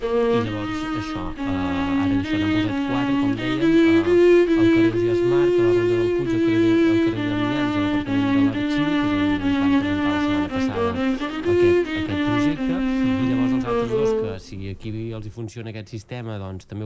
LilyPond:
\new Staff \with { instrumentName = "viola" } { \time 4/4 \tempo 4 = 134 ais4 dis'2 cis'4~ | cis'4 dis'4 cis'4. dis'8 | e'4 f'4 e'4 f'4~ | f'2 e'2 |
d'2 cis'4 d'4~ | d'4 cis'4 d'4. c'8 | ais8 c'8 d'16 dis'16 f'4 dis'8 d'4 | c'2~ c'8 ais8 a4 | }